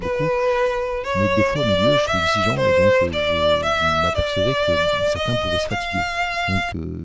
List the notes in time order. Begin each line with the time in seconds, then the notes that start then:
0.01 B4
1.04 C#5
1.55 D5
2.07 E5
2.56 C5
3.12 D5
3.63 E5
4.14 D5
5.15 D#5
5.70 F5